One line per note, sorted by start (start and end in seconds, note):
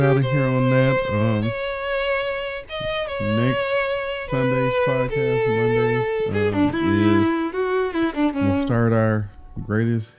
0.00 0.20 G4
0.22 1.42 C5
1.42 2.64 C#5
2.69 3.07 D#5
3.07 4.28 C#5
4.28 5.09 B4
5.10 6.31 A4
6.33 6.52 G#4
6.52 6.72 D4
6.72 7.52 E4
7.52 7.93 F#4
7.93 8.13 E4
8.14 8.33 D4
8.33 8.73 C#4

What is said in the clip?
out of here on that. Um, next Sunday's podcast, Monday, um, is we'll start our greatest